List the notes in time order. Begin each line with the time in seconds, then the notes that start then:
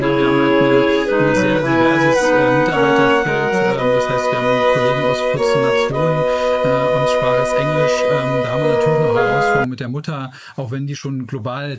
0.00 C#3 E4 G#4 C#5
1.06 G#3 D#4 B4
1.33 F#3 B4
1.61 E3 E4 G#5
2.14 B3 F#5
2.20 D#4
2.70 A#3 C#4 C#5
3.20 G#3 F#4
3.26 A#4
3.51 F#3
3.75 B3 B4 D#5
5.36 A#3 C#5
5.90 B3 B4 D#5
8.61 A#3
9.13 G#4 F5
9.25 G#3